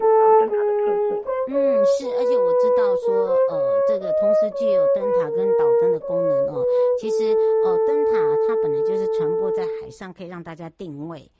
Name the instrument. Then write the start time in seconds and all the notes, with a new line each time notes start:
horn
0.00 A4
0.48 G#4
1.25 C5
1.51 C#5
2.02 B4
3.02 A#4
3.26 C5
3.49 C#5
4.00 D#5
4.51 C#5
4.99 B4
5.25 A#4
6.00 C#5
6.52 B4
7.01 A4